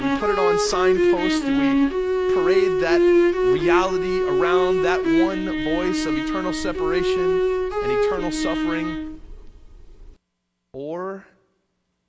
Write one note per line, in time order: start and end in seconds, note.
0.00 0.20 C#4
0.20 0.68 G#4
0.72 0.96 F#4
0.96 1.17 F4
1.17 1.41 D#4
1.41 1.89 C#4
1.90 2.87 F#4
2.87 3.33 F4
3.33 3.57 F#4
3.60 3.84 F4
3.85 5.04 F#4
5.04 5.28 E4
5.29 6.74 D#4
6.75 7.71 F#4
7.71 8.18 G#4
8.18 9.15 D#4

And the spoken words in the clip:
we put it on signposts? Do we parade that reality around that one voice of eternal separation? And eternal suffering? Or